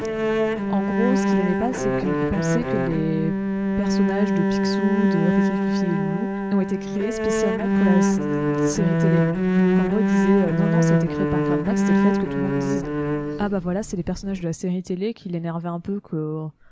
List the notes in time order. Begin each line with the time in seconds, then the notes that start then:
0.00 A3
0.56 G3
1.76 C3
2.03 D3
2.35 E3
2.61 C3
2.92 G3
7.01 A3
7.59 G3
8.17 D3
8.76 E3
9.34 F#3
9.90 G3
10.49 E3
11.06 D3
11.67 G3
12.24 C#3
12.82 D3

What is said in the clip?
en gros, ce qu'il aimait pas, c'est qu'il pensait que les personnages de Picsou, de Riri, Fifi et Loulou ont été créés spécialement pour la série télé. Qu'en gros, il disait euh, non, non, ça a été créé par Karl Marx, c'était le fait que tout le monde dise ah bah voilà, c'est les personnages de la série télé qui l'énervaient un peu que